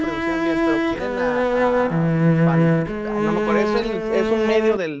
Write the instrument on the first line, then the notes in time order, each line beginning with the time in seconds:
cello
0.00 E4
0.98 B3
1.90 E3
2.87 G#3
3.82 A3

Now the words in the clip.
pronunciar bien, pero quieren a, Van, no me acuerdo, es, es un medio del,